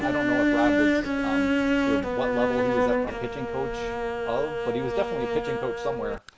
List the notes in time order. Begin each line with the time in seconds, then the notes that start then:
0.00 D4
1.04 C#4
2.03 B3
3.10 A#3